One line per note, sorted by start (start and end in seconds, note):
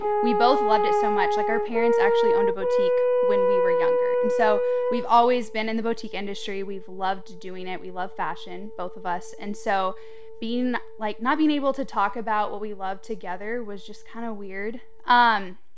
0.00 1.71 G#4
1.71 2.57 A#4
2.60 5.13 B4
5.13 15.41 A4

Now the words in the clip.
we both loved it so much. Like our parents actually owned a boutique when we were younger. And so we've always been in the boutique industry. We've loved doing it. We love fashion, both of us. And so being like not being able to talk about what we love together was just kind of weird. Um,